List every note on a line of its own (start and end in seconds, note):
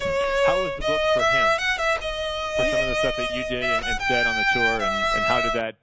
0.00 0.80 C#5
0.80 1.19 D#5
1.19 1.58 E5
1.58 1.78 F#5
1.78 1.98 E5
2.01 3.60 D#5
3.60 3.80 E5
3.82 3.99 F#5
3.99 4.79 G5
4.79 5.59 E5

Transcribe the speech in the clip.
Hmm. How was the book for him? For Oh, some of the stuff that you did and, and said on the tour, and and how did that?